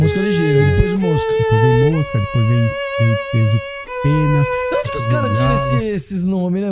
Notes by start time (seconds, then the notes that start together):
0.00 G#4
1.00 A4
1.92 C#5
3.87 B4
4.85 C#5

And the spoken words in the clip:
Mosca ligeira. E É. depois o mosca. Depois vem mosca, depois vem, vem peso pena. De onde que os caras tiram esse- esses nomes, né?